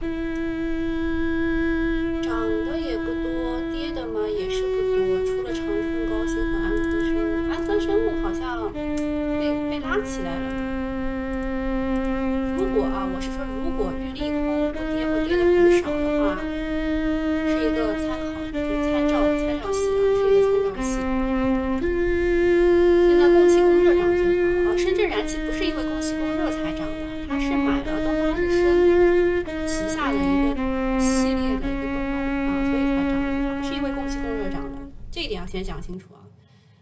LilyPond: \new Staff \with { instrumentName = "viola" } { \time 4/4 \tempo 4 = 55 e'1 | fis'4 e'2. | d'4 c'2.~ | c'4 d'8 dis'8 f'8 d'8 dis'4~ |
dis'4 d'4 g'4 c'4 | f'2. dis'4~ | dis'4 cis'8 dis'8 f'4 dis'8 cis'8 | c'4 cis'2. | }